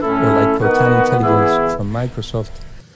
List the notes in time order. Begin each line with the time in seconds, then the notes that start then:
0.00 A2 C#4 E4 A4
0.60 D#3 B3 F#4 B4
1.20 E3 E4 G#4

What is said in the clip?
or like Cortana Intelligence from Microsoft.